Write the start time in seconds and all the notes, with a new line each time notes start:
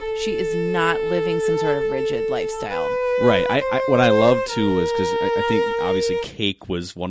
0.00 A4
2.69 B4
3.59 C5
4.47 A#4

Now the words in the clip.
She is not living some sort of rigid lifestyle. Right. I, I what I love too was because I, I think obviously cake was one